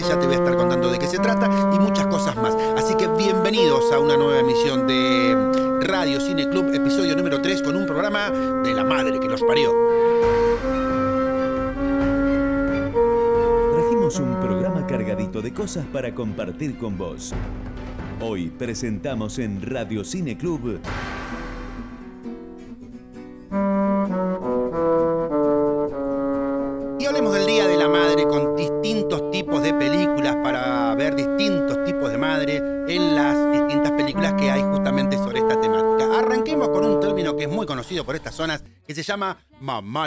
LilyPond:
\new Staff \with { instrumentName = "bassoon" } { \time 4/4 \tempo 4 = 51 f4 g4 a4 ais4 | c'4 cis'2 c'4 | ais4 c'4 cis'4 ais4 | fis4 b2.~ |
b1 | g8 fis16 b,16 e8 d8 cis4 d4~ | d4 d'4 cis'2 | d'4 g4 a4 d4 | }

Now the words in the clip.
ya te voy a estar contando de qué se trata y muchas cosas más. Así que bienvenidos a una nueva emisión de Radio Cine Club, episodio número 3, con un programa de la madre que los parió. Trajimos un programa cargadito de cosas para compartir con vos. Hoy presentamos en Radio Cine Club Y hablemos del Día de la Madre con distintos tipos de películas para ver distintos tipos de madre en las distintas películas que hay justamente sobre esta temática. Arranquemos con un término que es muy conocido por estas zonas que se llama mamá